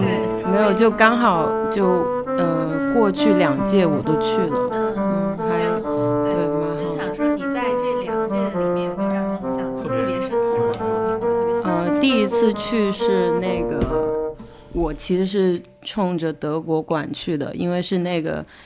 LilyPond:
\new Staff \with { instrumentName = "bassoon" } { \time 4/4 \tempo 4 = 134 a,4 a4 gis4 a4 | b4 c'4 cis'4 d'4 | g4 a4 b8 a8 g4 | a4 d2. |
d'8 cis'8 b4 a8 g8 f4 | g4 c4 c'4 ais4 | a4 ais4 dis'8 d'8 c'8 ais8 | gis4 ais4 ais,4 dis4 | }